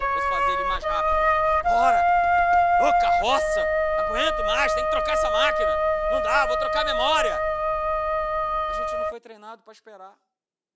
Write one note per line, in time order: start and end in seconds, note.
0.00 0.79 C#5
0.81 1.63 D#5
1.63 3.25 F5
3.27 9.12 D#5